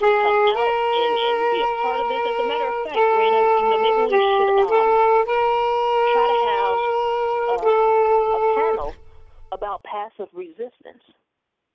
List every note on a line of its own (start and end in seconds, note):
0.00 0.53 G#4
0.53 2.88 A#4
2.94 4.08 A4
4.08 4.67 G4
4.67 5.25 A4
5.25 7.60 A#4
7.61 8.79 A4